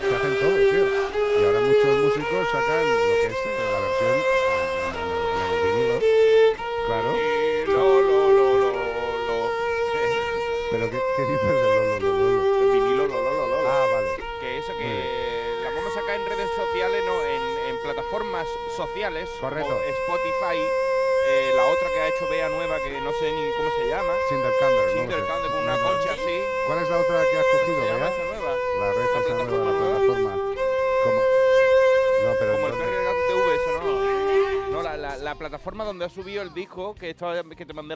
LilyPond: \new Staff \with { instrumentName = "violin" } { \time 4/4 \tempo 4 = 55 g'4 gis'4 ais'4 c''4~ | c''8 ais'4 a'8 ais'4 g'4 | ais'2 c''4 g'4 | c''4 ais'2.~ |
ais'2 c''2~ | c''4 ais'4 c''4 cis''4 | c''2 b'4 g'4 | c''2 b'4 g'4 | }